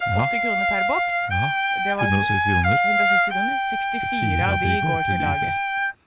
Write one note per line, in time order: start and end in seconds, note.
0.00 1.30 F5
1.30 1.96 G5
1.98 2.64 G#5
2.64 3.30 F5
3.30 5.94 G5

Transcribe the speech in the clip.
Ja. 80 kroner per boks. Ja, Det var 160 kroner. 160 kroner. 64 av de går til laget.